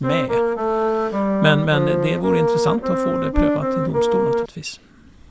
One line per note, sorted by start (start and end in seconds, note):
0.03 0.28 C4
0.28 0.56 A#3
0.56 1.11 A3
1.11 1.66 G3
1.70 2.22 F3
2.22 2.77 A#3
2.82 3.33 C4
3.33 3.60 D4
3.60 3.88 C4
3.92 4.46 A#3